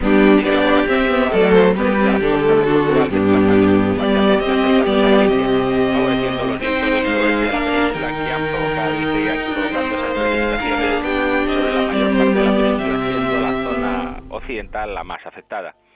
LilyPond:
<<
  \new Staff \with { instrumentName = "violin" } { \time 4/4 \tempo 4 = 136 g'4 d''4 e''4 d''8 c''8 | b'4 a'2 g'4~ | g'4 d''4 dis''4 d''4 | dis''2. g''4 |
f''2 g''2~ | g''2. f''4~ | f''4 g''4 dis''4 d''8 c''8 | d''4 e''2. | }
  \new Staff \with { instrumentName = "violin" } { \time 4/4 d'4 g'2 a'4 | g'2 fis'4 d'4~ | d'4 g'2.~ | g'2. c''4~ |
c''4 ais'2.~ | ais'2 c''2 | ais'8 gis'8 g'2.~ | g'1 | }
  \new Staff \with { instrumentName = "viola" } { \time 4/4 b4 d'4 c'8 b8 a4 | b8 c'8 d'8 a8 d'8 c'8 b4~ | b2 c'4 b4 | c'2. dis'4~ |
dis'4 d'4 dis'2~ | dis'1 | d'2~ d'8 c'4. | b4 c'2 b4 | }
  \new Staff \with { instrumentName = "cello" } { \time 4/4 g4 b4 c'4 fis4 | g4 d2 g,4~ | g,4 g4 c'4 g4 | c2. c'4 |
gis4 ais4 dis2~ | dis4 dis'8 d'8 c'8 ais8 gis4 | ais4 b4 c'4 g4~ | g4 c2. | }
>>